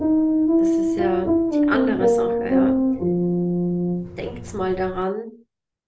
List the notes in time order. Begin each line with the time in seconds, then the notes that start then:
0.00 D#4
0.47 E4
0.98 F4
1.26 E4
1.51 D4
1.72 C4
2.00 A#3
2.49 C4
3.00 F3